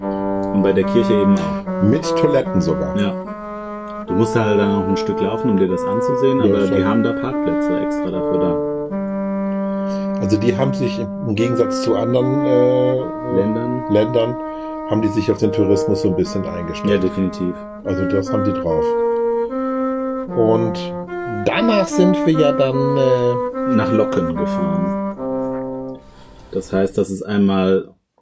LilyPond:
\new Staff \with { instrumentName = "bassoon" } { \time 4/4 \tempo 4 = 74 g,4 g4 fis8 e8 fis4 | gis4 a2 b4 | cis'4 d'4 d4 g4~ | g2 c'4 d'4 |
dis'2. dis4 | gis2 cis'8 c'8 ais4 | c'4 f4 f'8 e'8 d'8 c'8 | b4 c'4 g4 c4 | }